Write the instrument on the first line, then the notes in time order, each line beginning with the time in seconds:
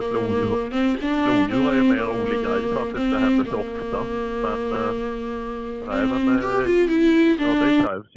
viola
0.00 A#3
0.71 C4
1.01 D4
1.49 C4
1.97 A#3
2.95 C4
3.45 A#3
5.90 C4
6.41 G4
6.65 F4
6.88 E4
7.38 D4